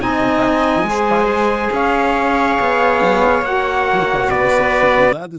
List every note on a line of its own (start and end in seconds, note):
0.00 0.82 C4
0.00 0.86 D#4
0.00 0.89 D#5
0.00 1.72 G#5
0.82 1.68 G#3
0.82 3.43 G#4
0.89 1.73 C5
1.72 2.58 C#4
1.72 4.30 C#5
1.72 3.44 F5
2.59 3.42 B3
3.42 4.27 A#3
3.42 5.13 F#4
3.42 4.29 F#5
4.29 5.13 B3
4.29 5.13 B4
4.29 5.13 D5